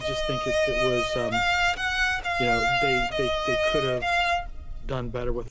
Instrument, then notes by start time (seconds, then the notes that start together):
violin
0.00 D#5
1.31 F5
1.76 F#5
2.24 F5
3.10 D#5
4.01 F5